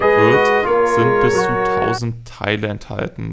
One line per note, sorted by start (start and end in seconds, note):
0.00 0.64 G#3
0.00 0.32 G#4
0.00 0.67 B4
0.00 0.65 D#5
0.32 0.63 F#4
0.63 0.99 A#3
0.63 1.30 F4
0.63 1.98 A#4
0.63 1.98 C#5
0.99 1.32 G#3
1.32 1.98 F#3
1.32 1.98 F#4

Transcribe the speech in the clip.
wird, sind bis zu 1000 Teile enthalten.